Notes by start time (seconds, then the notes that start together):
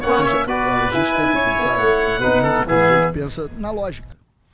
0.00 A#3 C#4 C#5 F#5
0.25 E5
0.45 B3 F#4 B4 D5
0.91 E4 G#5
1.14 D#4
1.33 C#4 C#5
1.59 B3
1.78 A3 F#5
2.20 B3 D#4 B4
2.42 A4
2.66 E3 B3 G#4 E5